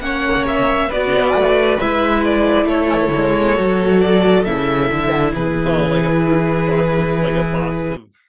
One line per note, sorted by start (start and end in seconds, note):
0.00 0.88 A#3
0.00 0.89 C#4
0.00 0.88 C#5
0.00 0.44 F#5
0.47 0.91 E5
0.88 1.34 B3
0.88 1.80 F#4
0.88 2.64 B4
0.88 1.79 D5
1.34 1.78 A3
1.79 2.64 G#3
1.79 3.56 E4
1.79 2.23 E5
2.24 2.68 D5
2.64 3.08 A3
2.64 5.31 A4
2.64 4.00 C#5
3.16 3.58 G#3
3.56 4.46 F#3
3.56 4.44 F#4
4.00 4.44 D5
4.44 4.90 C#3
4.44 7.97 E4
4.44 5.32 E5
4.90 5.33 D3
5.33 7.97 E3
5.33 7.97 G#4
5.33 7.97 B4